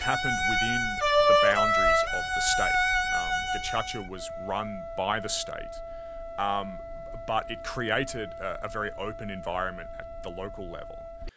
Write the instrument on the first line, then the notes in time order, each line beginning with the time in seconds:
violin
0.00 F#5
1.00 D5
1.55 E5
2.06 F#5
4.09 E5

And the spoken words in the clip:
happened within the boundaries of the state. Um, Gacaca was run by the state. Um, but it created a, a, very open environment at the local level